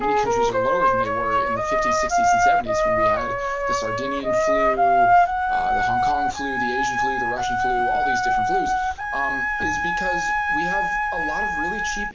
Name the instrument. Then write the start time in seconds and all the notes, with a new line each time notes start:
flute
0.00 G#4
0.25 A#4
0.52 C5
1.04 C#5
1.56 D#5
2.09 F5
2.65 D#5
3.16 C#5
4.22 D#5
4.76 F5
5.26 F#5
6.33 G#5
7.35 F#5
8.97 G#5